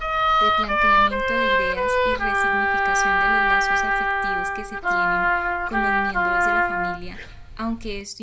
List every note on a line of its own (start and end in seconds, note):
0.00 0.66 D#5
0.67 1.10 D5
1.10 1.76 C5
1.76 2.18 B4
2.18 4.81 G4
4.82 5.70 F4
5.72 6.13 G4
6.13 7.01 F4